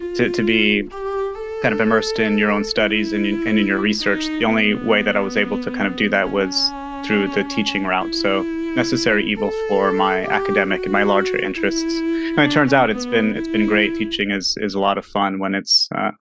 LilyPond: \new Staff \with { instrumentName = "viola" } { \time 4/4 \tempo 4 = 135 f'2 g'4 a'4~ | a'2~ a'16 e'4.~ e'16~ | e'4 dis'4 b2~ | b2 cis'2~ |
cis'2 e'2~ | e'4 a'2 g'4 | fis'2 e'2 | d'8 cis'8 b4 e'2 | }